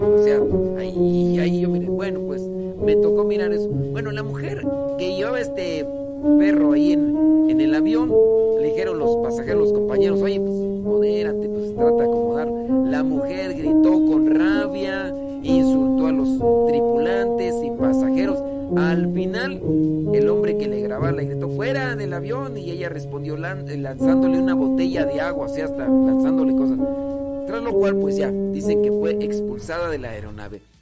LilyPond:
\new Staff \with { instrumentName = "tuba" } { \time 4/4 \tempo 4 = 65 gis8 fis8 f4 fis4 gis4 | cis4 cis'4.~ cis'16 d'4 dis'16~ | dis'8. a4 ais8 gis8 g4 gis16~ | gis8. ais4 c'8 cis'8 dis'4 cis'16~ |
cis'8. c'4 ais4. c'8 cis'16~ | cis'16 f8 fis8 dis8 gis4 cis4~ cis16~ | cis2 c'4 cis'4 | c'4 cis'4 g4 gis4 | }